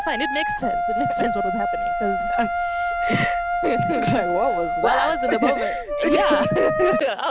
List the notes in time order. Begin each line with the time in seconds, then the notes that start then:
0.00 G#5
0.61 F5
5.86 D5
6.42 D#5